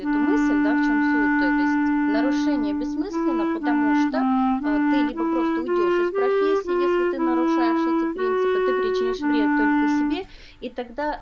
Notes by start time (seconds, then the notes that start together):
0.00 D4
3.09 E4
3.59 D4
4.10 C4
4.59 D4
5.13 E4
5.64 F4
6.11 G4
6.64 F4
7.15 E4
8.14 F#4
9.18 D4